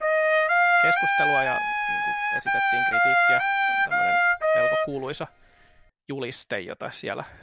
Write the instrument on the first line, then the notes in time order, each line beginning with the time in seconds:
trumpet
0.00 D#5
0.48 F5
0.96 G5
1.44 G#5
2.45 G5
2.92 F5
3.39 G5
3.90 F5
4.41 D#5